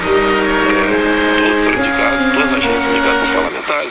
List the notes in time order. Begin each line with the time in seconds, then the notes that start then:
0.00 G3 D#4 A#4 D#5
0.45 C#5
0.85 G#3 G#4 C5
1.76 C#4 F5
2.18 C4
2.59 A#3 A#4 F#5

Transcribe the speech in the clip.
É, todos serão indicados, todas as agências indicadas por parlamentares.